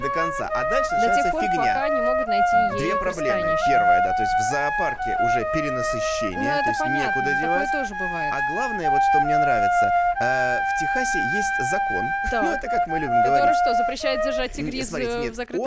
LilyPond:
\new Staff \with { instrumentName = "flute" } { \time 4/4 \tempo 4 = 133 cis''4 dis''4 f''4 fis''4 | dis''4 f''4 cis''4 dis''4 | f''4 fis''4 gis''4 fis''8 f''8 | dis''2 gis''4 g''4~ |
g''4. gis''2 g''8~ | g''8 f''2 g''4.~ | g''1 | f''8 g''16 gis''16 f''2 dis''4 | }